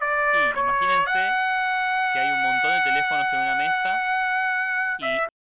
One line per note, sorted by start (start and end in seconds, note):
0.00 0.53 D5
0.55 1.06 C#5
1.06 5.01 F#5
5.01 5.28 E5